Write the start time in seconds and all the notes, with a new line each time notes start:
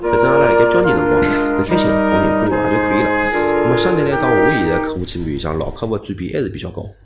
0.00 A#3 F4 A#4 D5
0.82 D4 F4 A#4
1.24 G#3
1.66 G3 D#4 A#4 D#5
2.49 G#3 G#4 C5
3.31 D3 F4 A#4
4.10 D#4 G4
4.17 D#3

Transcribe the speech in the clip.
反正阿拉辣盖交易辰光是开心个，侬认可我也就可以了。那么相对来讲，我现在客户基本里向老客户个占比还是比较高，